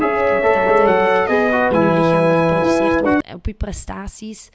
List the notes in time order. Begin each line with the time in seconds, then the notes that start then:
0.00 C#4 G#4 C#5 E5
0.42 A3 A4
0.67 G#3
0.86 F#3 F#5
1.26 B3 G#4 B4 D#5
1.52 F#4
1.72 E3 E4 G#5
2.61 E4
3.02 D4 F#4 F#5